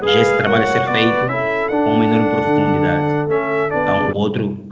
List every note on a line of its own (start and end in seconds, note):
0.00 0.42 G#3
0.00 0.43 G#4
0.00 0.43 B4
0.00 0.44 F5
0.44 0.87 A#3
0.44 1.28 F#4
0.44 0.87 C#5
0.44 0.86 F#5
0.86 1.26 B3
0.86 1.30 B4
0.86 1.28 D5
1.26 1.68 C#4
1.26 1.71 E4
1.26 3.94 A4
1.26 1.68 E5
1.68 2.43 D4
1.68 3.28 D4
1.68 3.26 F#5
2.44 3.27 D3
3.27 3.69 A3
3.27 3.69 C#4
3.27 3.70 E5
3.69 4.13 B3
3.69 4.11 D4
3.69 4.12 D5
3.95 4.13 G#4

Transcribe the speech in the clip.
já esse trabalho a ser feito com uma enorme profundidade. Então, o outro,